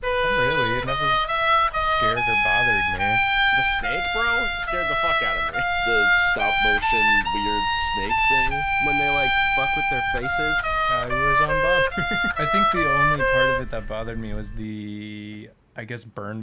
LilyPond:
\new Staff \with { instrumentName = "oboe" } { \time 4/4 \tempo 4 = 141 b'2 dis''4 e''4 | dis''4 gis''2 g''4~ | g''4 f''2 e''4~ | e''4 f''2 g''4 |
a''4 ais''2 a''4 | g''1 | f''4 dis''4 d''4 c''4 | f''4 e''4 d''4 c''4 | }